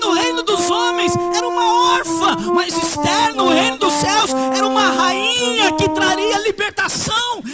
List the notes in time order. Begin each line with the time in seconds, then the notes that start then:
0.00 E4
0.46 F4
2.01 E4
2.42 F4
2.68 E4
2.91 D4
3.32 C4
3.77 D4
4.24 C4
5.35 B3
5.57 D#4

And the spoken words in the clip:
no reino dos homens era uma órfã, mas Esther no reino dos céus era uma rainha que traria libertação